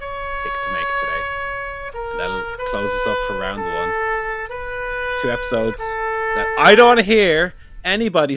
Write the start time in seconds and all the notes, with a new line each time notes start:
0.00 C#5
1.93 A#4
2.58 B4
3.56 A4
4.49 B4
5.78 A4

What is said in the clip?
pick to make today, and that'll close us up for round one. Two episodes that I don't want to hear anybody